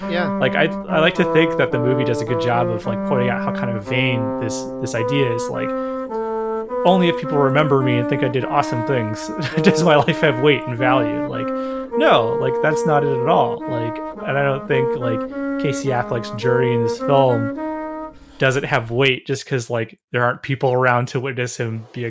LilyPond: \new Staff \with { instrumentName = "bassoon" } { \time 4/4 \tempo 4 = 106 g4. fis8 e4 d4 | e8 f8 g4.~ g16 c4~ c16~ | c8. b4 c'4 a4 b16~ | b8. c'4 d'4 dis'4~ dis'16~ |
dis'8. dis4 dis'4~ dis'16 d'4 | c'4 ais2. | dis'4 gis4 ais8 c'8 cis'4 | gis4 ais4 c'8 cis'8 dis'4 | }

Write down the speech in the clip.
Yeah. Like i i like to think that the movie does a good job of like pointing out how kind of vain this this idea is like only if people remember me and think i did awesome things does my life have weight and value? Like no like that's not it at all. Like and i don't think like casey affleck's journey in this film doesn't have weight just because like there aren't people around to witness him be a